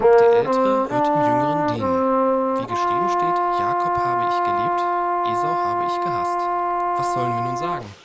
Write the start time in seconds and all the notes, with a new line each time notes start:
0.00 A#3
0.44 C4
0.89 D4
1.78 C4
2.67 F4